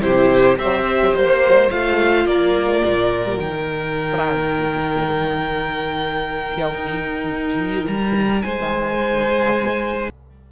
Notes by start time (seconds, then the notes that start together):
0.00 C3 E4 G4 C5
0.57 C4 G4 C5 E5
1.13 A#3 C5
1.70 A3 F4 F5
2.25 A#3 A#4 D5
2.85 A#2
3.37 D#3 D#4 G5
6.74 D#4
7.87 G3 A#5
8.41 G#3 C5 G#5